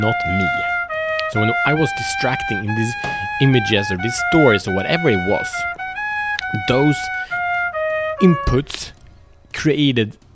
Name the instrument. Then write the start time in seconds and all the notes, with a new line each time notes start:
trumpet
0.00 F5
0.88 D#5
1.34 F5
1.75 G5
2.66 G#5
3.51 G5
3.75 G#5
3.98 F#5
4.17 F5
4.66 F#5
5.52 F5
5.77 F#5
5.95 G#5
6.40 F#5
7.30 F5
7.72 D#5
8.17 C#5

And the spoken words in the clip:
not me. So when I was distracting in these images or these stories or whatever it was, those inputs created